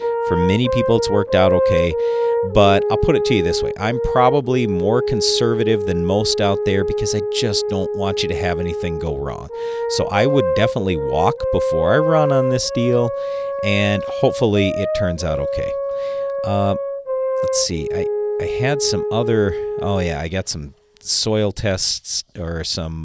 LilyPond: \new Staff \with { instrumentName = "horn" } { \time 4/4 \tempo 4 = 95 ais'4 c''8 ais'8 c''4 ais'4 | gis'2 ais'4 gis'4~ | gis'1~ | gis'2. ais'4 |
c''4 ais'4 c''2 | cis''2. dis''4 | cis''2. c''4 | gis'1 | }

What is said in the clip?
For many people, it's worked out okay. But I'll put it to you this way I'm probably more conservative than most out there because I just don't want you to have anything go wrong. So I would definitely walk before I run on this deal, and hopefully it turns out okay. Uh, let's see. I I had some other. Oh yeah, I got some soil tests or some.